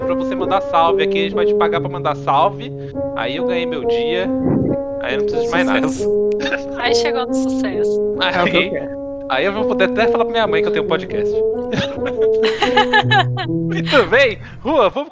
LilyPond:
\new Staff \with { instrumentName = "tuba" } { \time 4/4 \tempo 4 = 138 c'4 cis'4 g4 gis4 | cis2~ cis8. cis'4 b16~ | b8. ais4 c'4 cis'4 gis16~ | gis16 ais8 c'4 gis4 cis'4 ais16~ |
ais8. c'4 gis4 cis'4~ cis'16~ | cis'2 b4 ais4 | gis4 fis8 gis8 a8 b8 cis'8 b8 | a4 b4 b,4 e4 | }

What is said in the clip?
pra você mandar salve aqui, a gente vai te pagar pra mandar salve. Aí eu ganhei meu dia. Aí eu não preciso de mais nada. Sucesso. Aí chegou no sucesso. É que Aí, quero. aí eu vou poder até falar pra minha mãe que eu tenho um podcast. Muito bem, Rua, vamos